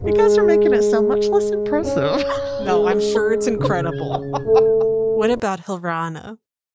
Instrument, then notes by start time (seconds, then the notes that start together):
tuba
0.03 G#3
1.83 C#4
2.65 G#3
3.59 C#3
4.44 A3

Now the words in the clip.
You guys are making it so much less impressive. No, I'm sure it's incredible. what about Hilrana?